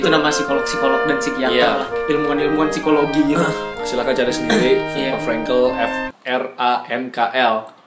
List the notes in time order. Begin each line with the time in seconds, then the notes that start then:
0.00 A3 C4 F4 C5
0.47 A#3 D5
1.42 A3 C4 D#5
1.88 A#3 D5
2.34 G3 G4 D#5
2.61 G#4
2.80 D#3 D#4 A#4 G5
3.05 G4
3.26 G#3 C5 F5
3.75 A#3 D4 A#4
4.21 D#3 D#4 G5
5.17 D#4
5.42 D4
5.64 C4 C5 A5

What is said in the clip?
itu nama psikolog psikolog dan psikiater Iya. lah ilmuwan ilmuwan psikologi gitu Silakan cari sendiri Iya. Viktor Frankl F R A N K L.